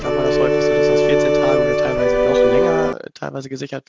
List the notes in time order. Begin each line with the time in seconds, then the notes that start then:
0.00 D3 F#4 A4 D5
1.97 B3 G4 B4